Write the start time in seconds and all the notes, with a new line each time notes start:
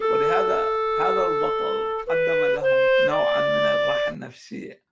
0.00 A4
2.06 B4
2.61 C5
3.09 D5